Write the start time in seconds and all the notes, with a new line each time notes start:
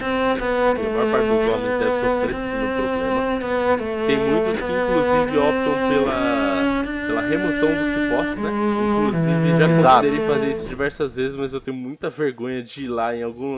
0.00 C4
0.39 B3
0.76 A3
1.51 B3
2.32 C4
3.41 B3
3.78 A3
4.60 B3
5.28 C4
6.11 C#4
6.84 D4
8.36 G#3
9.12 E3
9.89 A3